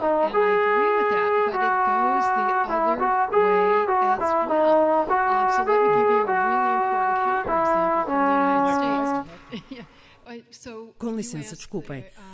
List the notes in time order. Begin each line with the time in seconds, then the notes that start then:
0.00 D#4
0.33 G#4
1.52 F#4
2.68 E4
2.98 F#4
3.32 G#4
3.87 F#4
4.19 E4
4.48 D#4
5.09 F#4
5.66 G#4
6.26 F#4
7.47 E4
8.07 C#4